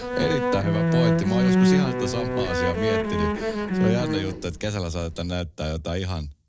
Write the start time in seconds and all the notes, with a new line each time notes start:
0.00 B3
0.62 E3
1.24 F#3
1.84 B2
2.47 B3
2.74 A3
3.04 G#3
3.39 A3
3.53 G#3
3.69 F#3
3.97 D#3